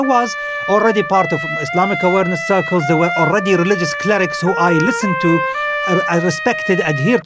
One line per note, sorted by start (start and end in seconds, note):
0.02 1.12 D5
1.12 1.67 E5
1.67 2.22 F5
2.22 2.78 E5
2.79 3.34 F5
3.35 4.46 D5
4.46 5.01 A#4
5.01 5.54 C5
5.54 6.09 D5
6.09 7.20 D#5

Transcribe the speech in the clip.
was already part of Islamic awareness circles. There were already religious clerics who I listened to, uh, I respected, adhered